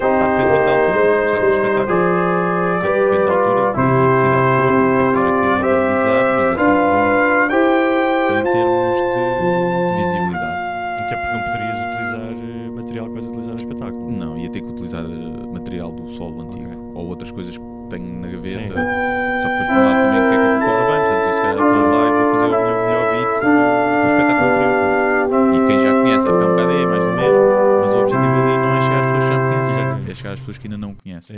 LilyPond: <<
  \new Staff \with { instrumentName = "trumpet" } { \time 4/4 \tempo 4 = 64 c''2 d''2 | c''4. d''8 e''4 f''4 | g''4 a''2 f''4~ | f''4 ais''2.~ |
ais''1 | g''2 a''4 d''4 | e''4 f''2 e''4 | d''2 c''2 | }
  \new Staff \with { instrumentName = "horn" } { \time 4/4 g'4 c''2 b'4 | g'2 c''4 b'4 | c''2. d''4~ | d''1~ |
d''1~ | d''4 c''8 ais'8 a'2~ | a'2 g'2 | a'4 g'2. | }
  \new Staff \with { instrumentName = "trombone" } { \time 4/4 dis'2 gis'4 g'8 f'8 | e'4. f'8 g'4 f'4 | g'4 f'2.~ | f'1~ |
f'1~ | f'4 e'2 f'4 | e'4 d'2 c'4~ | c'4 b4 e'2 | }
  \new Staff \with { instrumentName = "tuba" } { \time 4/4 c'8 ais8 gis8 g8 f4 g4 | c4 c'2 d'4 | e'4 f'4 f4 ais4~ | ais1~ |
ais1 | b4 c'4 cis'4 d'4 | cis'4 d'4 b4 c'4 | f4 g4 c2 | }
>>